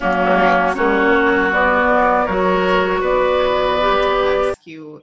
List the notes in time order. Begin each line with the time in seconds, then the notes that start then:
0.00 F#3 A#3 C#4 F#4
0.74 A#3 C#4 F#4 C#5
1.51 B3 D5
2.25 F#3 F#4 A#4 C#5
3.00 B3 B4 D5
3.80 G4